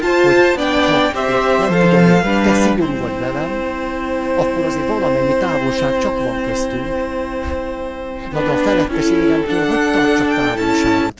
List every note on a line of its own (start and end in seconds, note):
0.00 0.54 F4
0.00 0.57 F4
0.00 0.57 C5
0.00 0.57 A5
0.54 1.09 B3
0.54 1.12 D4
0.54 1.13 D5
0.54 1.14 G5
1.13 1.69 C4
1.13 1.69 G4
1.13 2.22 C5
1.13 1.71 E5
1.69 2.22 F3
1.69 2.25 A4
1.69 2.79 F5
2.22 2.77 G3
2.22 2.79 D4
2.22 2.78 B4
2.79 8.31 C4
2.79 8.35 E4
2.79 8.33 C5
2.79 9.45 G5
8.31 8.87 B3
8.31 8.90 D4
8.31 8.89 B4
8.87 9.43 C#4
8.87 9.46 E4
8.87 11.10 A4
9.46 10.57 D4
9.46 10.55 D4
9.46 10.29 F#5
10.29 10.57 G5
10.55 11.10 C#4
10.55 11.10 E4
10.55 11.10 A5